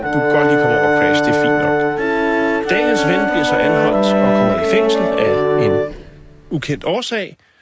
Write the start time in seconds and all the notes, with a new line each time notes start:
0.00 D3 D4 A4 F#5
1.97 C#4 E4 A5
2.63 D4 F#5
2.95 C#4
3.28 B3 B4
3.60 A3
3.90 G3 E5
4.58 A3 C#4 A4
4.93 D5
5.22 D3 F#4